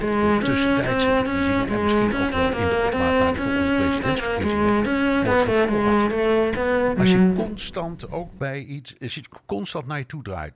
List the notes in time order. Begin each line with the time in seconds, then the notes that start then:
0.00 G#3
0.41 C#4
0.85 C4
1.25 C#4
1.68 G#3
2.11 C#4
2.32 C4
2.52 A#3
2.92 C4
3.37 C#4
4.02 C4
4.19 A#3
4.43 G#3
4.85 C#4
5.26 B3
5.47 A3
5.68 G#3
6.10 A3
6.55 B3
6.96 F#3